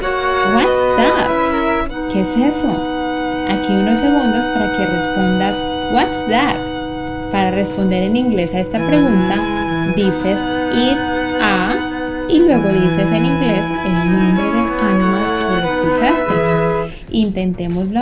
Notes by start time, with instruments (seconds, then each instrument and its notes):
0.00 cello A#3, clarinet F#4, flute C#5, violin F#5
0.61 cello B3, flute B4, violin D#5
1.24 cello C#4, clarinet E4, violin E5
1.52 flute A#4
1.87 cello B3, clarinet D#4, flute B4, violin F#5
8.76 cello E3, clarinet E4, violin G#5
9.04 cello F#3
9.37 cello G#3
9.67 cello E3
9.99 cello B3, clarinet D#4, violin F#5
12.49 cello E3, clarinet E4, violin G#5
13.76 cello E4
14.07 cello D#4
14.36 cello C#4, flute C#5
14.67 cello B3
14.99 cello A3, violin F#5
15.62 cello B3, clarinet D#4, flute B4
15.96 violin E5
16.25 cello E3, clarinet G#4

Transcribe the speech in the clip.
What's that? ¿Qué es eso? Aquí unos segundos para que respondas What's that? Para responder en inglés a esta pregunta, dices It's a y luego dices en inglés el nombre del animal que escuchaste. Intentémoslo